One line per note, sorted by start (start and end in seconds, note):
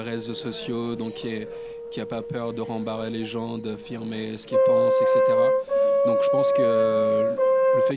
0.00 4.51 A#4
4.51 5.64 C5
5.68 7.36 C#5
7.36 7.91 C5